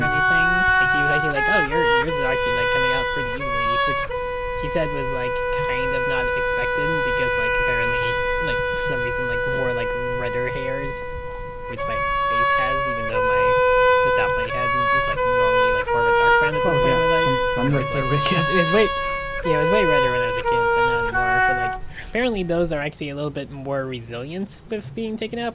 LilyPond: \new Staff \with { instrumentName = "oboe" } { \time 4/4 \tempo 4 = 88 fis'2 gis'8 ais'8 b'4~ | b'4 cis''4 b'2~ | b'1~ | b'1~ |
b'4~ b'16 cis''2 b'8.~ | b'4~ b'16 cis''4 b'4 ais'8.~ | ais'16 b'4.~ b'16 cis''2~ | cis''8 b'4. ais'4 fis'4 | }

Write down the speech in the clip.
or anything. Like he was actually like, "Oh, your yours is actually like coming out pretty easily," which she said was like kind of not expected because like apparently like for some reason like more like redder hairs, which my face has, even though my the top of my head is like normally like more of a dark brown at this Oh, point yeah. in my life. I'm- I'm right was, there like- with you. It was, it was way, yeah, it was way redder when I was a kid, but not anymore. But like, apparently those are actually a little bit more resilient with being taken out.